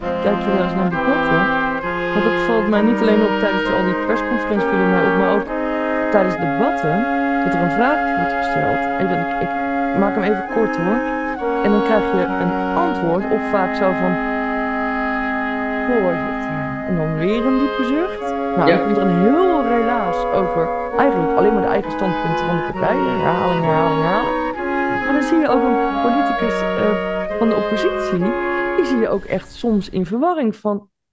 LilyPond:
<<
  \new Staff \with { instrumentName = "flute" } { \time 4/4 \tempo 4 = 66 f'4 c''2 ais'4 | c''4 cis''4 dis''4 f''4~ | f''2. fis''8 gis''8~ | gis''8 fis''2 dis''4.~ |
dis''1 | f''2. fis''4 | gis''4 ais''2 gis''4 | fis''8 f''8 dis''2 cis''4 | }
  \new Staff \with { instrumentName = "oboe" } { \time 4/4 c'4 g'4 gis'4 ais'4~ | ais'8 gis'8 g'4 gis'2~ | gis'1~ | gis'8 cis''4 ais'4 gis'4.~ |
gis'2. c''4 | cis''1 | b'4 ais'8 b'8 cis''4 gis'4 | cis''2 c''4 gis'4 | }
  \new Staff \with { instrumentName = "clarinet" } { \time 4/4 gis4 c'4 f'4 dis'4~ | dis'4 cis'4 dis'4 cis'4~ | cis'2.~ cis'8 dis'8~ | dis'8 cis'2 c'4.~ |
c'2. gis'4~ | gis'2. cis'4 | dis'8 f'8 fis'4 cis'8 dis'8 f'8 dis'8 | cis'4 ais'4 gis'8 fis'8 f'4 | }
  \new Staff \with { instrumentName = "bassoon" } { \time 4/4 f4 e4 f4 g4 | gis4 ais4 c'4 cis'4~ | cis'4 cis4. cis'4 c'8~ | c'8 ais4 fis4 gis4.~ |
gis1 | cis'2 b4 ais4 | gis4 fis8 gis8 ais8 b8 cis'8 c'8 | ais8 gis8 fis4 gis4 cis4 | }
>>